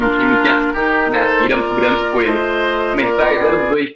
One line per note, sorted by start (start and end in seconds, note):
0.00 0.73 A#3
0.00 0.75 D4
0.00 0.73 F4
0.00 1.11 A#4
0.73 1.49 D#3
0.73 1.50 D#4
0.73 1.10 G4
1.12 1.50 A4
1.12 1.48 C5
1.48 2.25 A#3
1.48 3.74 F4
1.48 2.24 A#4
1.48 2.23 D5
2.24 2.99 A3
2.24 2.97 C5
2.24 3.00 D#5
2.97 3.17 A#3
2.97 3.34 A#4
2.97 3.74 D5
3.18 3.74 B3
3.39 3.74 G#4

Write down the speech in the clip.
um time que né, aspira grandes coisas. Começar 0-2